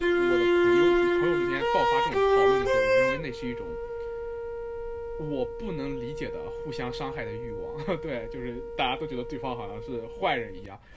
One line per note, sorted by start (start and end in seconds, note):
0.00 1.59 F4
1.59 2.12 A#4
2.13 2.65 G4
2.65 3.19 C5
3.19 10.62 A#4